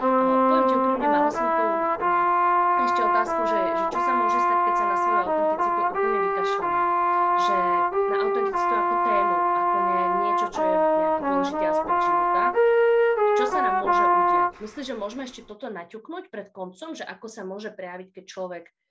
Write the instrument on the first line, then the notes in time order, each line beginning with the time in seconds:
trombone
0.00 C4
1.00 D4
1.33 E4
1.99 F4
3.26 E4
3.94 F4
5.25 D#4
5.58 F4
5.94 G4
6.61 F4
7.92 G4
8.53 F4
10.56 D#4
11.21 C#4
11.51 D#4
11.87 F4
12.53 A#4
13.16 G#4
13.50 F#4
13.86 F4